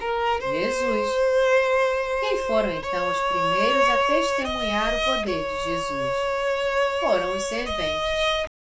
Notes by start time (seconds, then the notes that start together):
0.00 A#4
0.40 C5
2.82 C#5
4.44 D#5
5.26 C#5
7.65 D#5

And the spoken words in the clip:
Jesus. Quem foram então os primeiros a testemunhar o poder de Jesus? Foram os serventes.